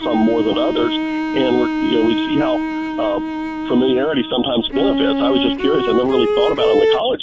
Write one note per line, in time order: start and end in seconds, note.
0.00 4.69 D#4
4.71 5.58 C#4
5.58 6.05 F#4
6.09 6.56 G#4
6.58 7.00 A4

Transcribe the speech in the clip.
some more than others. And we're, you know, we see how, uh, familiarity sometimes benefits. I was just curious. I never really thought about it on the college